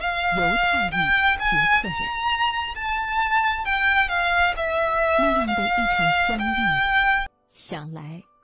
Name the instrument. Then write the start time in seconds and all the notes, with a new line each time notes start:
violin
0.00 F5
0.91 G5
1.39 G#5
1.83 A#5
2.75 A5
3.65 G5
4.08 F5
4.56 E5
5.47 F5
6.38 G5